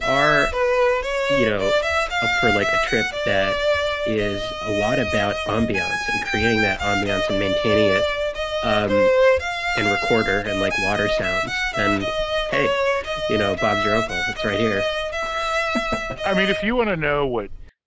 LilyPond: \new Staff \with { instrumentName = "violin" } { \time 4/4 \tempo 4 = 115 e''4 b'4 cis''4 d''8 e''8 | f''4 e''8 fis''8 d''2 | dis''2. gis''4 | g''4 f''8 dis''8 d''2 |
dis''4 c''4 f''2 | dis''8 gis''8 dis''8 e''8 fis''8 e''8 dis''4 | cis''4 dis''4 e''4 fis''8 dis''8~ | dis''4 e''2 dis''4 | }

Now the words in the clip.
are, you know, up for like a trip that is a lot about ambiance and creating that ambiance and maintaining it um, and recorder and like water sounds, then hey, you know, Bob's your uncle. It's right here. I mean, if you want to know what